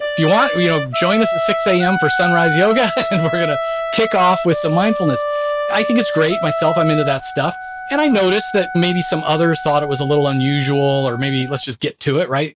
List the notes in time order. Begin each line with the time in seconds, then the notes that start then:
0.00 D5
0.92 E5
1.79 F#5
2.68 E5
4.49 D5
6.28 E5
7.17 F#5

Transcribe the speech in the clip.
If you want, you know, join us at 6 a.m. for sunrise yoga, and we're going to kick off with some mindfulness. I think it's great. Myself, I'm into that stuff. And I noticed that maybe some others thought it was a little unusual, or maybe let's just get to it, right?